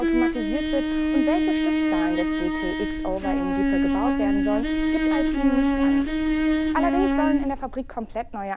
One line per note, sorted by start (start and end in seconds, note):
0.00 0.33 E4
0.33 3.19 D#4
3.22 4.63 C#4
4.63 5.33 D#4
5.33 6.05 C#4
6.06 6.75 D#4
6.75 7.46 C#4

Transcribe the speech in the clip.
automatisiert wird und welche Stückzahlen des GTX Over in Diepe gebaut werden sollen, gibt Alpine nicht an. Allerdings sollen in der Fabrik komplett neue